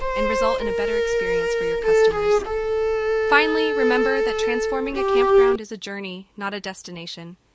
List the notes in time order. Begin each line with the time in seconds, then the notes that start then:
0.00 C5
0.59 A#4
1.83 A4
2.11 G#4
2.45 A4
4.95 G4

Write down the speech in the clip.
and result in a better experience for your customers. Finally, remember that transforming a campground is a journey, not a destination.